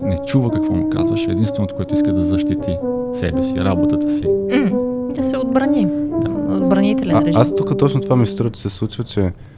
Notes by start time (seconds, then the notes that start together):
0.00 C#4
0.48 D#4
0.95 E4
1.42 C#4
1.88 D4
2.59 C#4
2.81 B3
3.32 C4
3.74 D4
4.23 G3
4.70 B3
5.17 C4
5.62 D4
6.11 E4
6.34 D4
6.59 C4
7.08 D4
7.49 G3